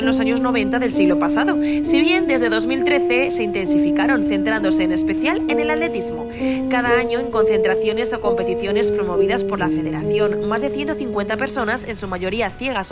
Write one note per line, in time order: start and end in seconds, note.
0.00 0.91 C4
0.93 1.83 D4
1.86 2.77 E4
2.77 3.65 F4
3.65 4.56 D4
4.57 5.48 D#4
5.48 6.38 A#3
6.39 6.84 C4
6.86 7.31 A#3
7.31 8.22 A3
8.23 8.66 A#3
8.66 9.12 G#3
9.13 9.57 G3
9.57 10.00 D#3
10.00 11.82 G#3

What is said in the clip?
en los años 90 del siglo pasado, si bien desde 2013 se intensificaron, centrándose en especial en el atletismo cada año en concentraciones o competiciones promovidas por la Federación. Más de 150 personas, en su mayoría ciegas